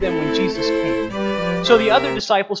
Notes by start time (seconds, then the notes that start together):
0.00 A3 C4 E4 A4
0.52 E4 A4 C5
1.09 G3 G4 B4 D5
1.37 F3
1.64 C3 C5 E5
1.91 A#4